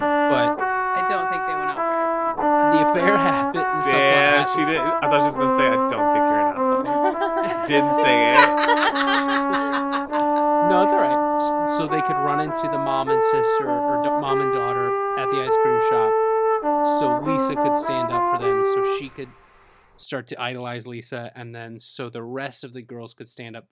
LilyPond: \new Staff \with { instrumentName = "trombone" } { \time 4/4 \tempo 4 = 101 d'4 fis'2 e'4 | d'4 cis'4 fis'2 | e'8 d'8 c'4 d'4 c'8 d'8 | e'4 d'2 cis'4~ |
cis'4 d'2. | fis'4 e'4 a'4 d'4 | g'2 a'2 | d'4 c'8 d'8 e'8 f'8 g'4 | }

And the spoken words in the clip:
but I don't think they went out for ice cream in real life. the affair happened Damn, she happens- did. I thought she was gonna say, "I don't think you're an asshole." Didn't say it. No, it's all right. So they could run into the mom and sister or da- mom and daughter at the ice cream shop. So Lisa could stand up for them so she could start to idolize Lisa and then so the rest of the girls could stand up